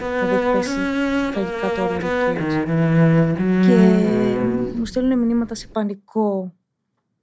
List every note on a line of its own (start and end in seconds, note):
0.00 0.66 B3
0.66 1.33 C#4
1.33 2.00 A#3
2.01 2.34 B3
2.38 2.67 D#3
2.67 3.34 E3
3.38 4.04 F#3
4.04 4.72 B2